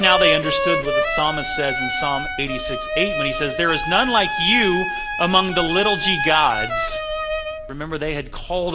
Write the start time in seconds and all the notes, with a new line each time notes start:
0.00 D5
0.43 C#5
0.85 D5
1.04 E5
1.24 F#5
2.46 D#5
3.67 G#5
5.49 F#5
5.68 G#5
6.49 F#5
6.69 E5
6.90 D#5